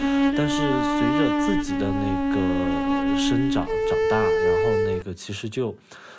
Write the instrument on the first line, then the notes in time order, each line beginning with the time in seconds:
viola
0.00 C#4
0.32 D4
1.66 C#4
3.67 A4